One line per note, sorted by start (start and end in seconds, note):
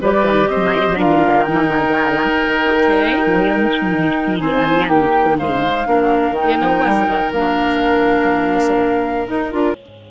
0.00 0.48 G3
0.00 0.97 G4
0.00 0.49 B4
0.00 0.48 D5
0.48 0.95 C4
0.48 0.98 C5
0.48 0.96 D#5
0.95 1.44 D4
0.95 1.46 F4
0.95 4.39 A#4
0.95 1.44 F5
1.44 5.85 D#4
1.44 2.45 D#4
1.44 4.37 G5
2.46 3.91 D#3
3.91 4.40 D#4
4.38 4.88 C4
4.38 4.87 C5
4.38 4.87 G#5
4.87 5.37 A#3
4.87 5.36 G4
4.87 5.37 G5
5.38 5.86 G#3
5.38 5.87 C5
5.38 6.35 F5
5.85 6.31 A#3
5.85 6.34 D4
5.85 9.74 A#4
6.31 6.55 D#3
6.31 7.32 G5
6.37 7.34 D#4
6.60 6.85 F3
6.85 7.06 G3
7.06 7.31 D#3
7.31 9.26 A#3
7.31 9.27 D4
7.31 9.27 F5
9.27 9.51 D#4
9.27 9.53 D#4
9.27 9.74 A#4
9.51 9.74 D4
9.51 9.74 F4